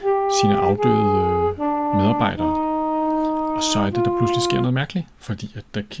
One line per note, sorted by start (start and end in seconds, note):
0.00 0.74 G4
0.74 1.52 G#4
1.54 2.32 D4
2.34 3.89 D#4
3.89 4.65 F4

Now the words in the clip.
sine afdøde øh, medarbejdere. Og så er det, der pludselig sker noget mærkeligt, fordi at da